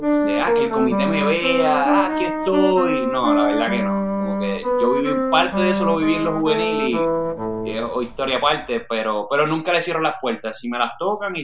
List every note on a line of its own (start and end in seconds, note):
0.00 0.45 D4
0.45 0.68 A#3
0.69 0.89 A3
0.89 1.35 G3
1.41 1.84 C4
1.84 2.07 D4
2.07 2.51 D#4
2.51 2.74 D4
2.75 3.21 C4
3.22 3.66 D4
3.66 4.59 G3
4.62 5.03 B3
5.03 5.49 C4
5.51 5.97 G3
5.99 6.43 G#3
6.43 6.90 A3
6.91 7.35 E3
7.35 7.81 A2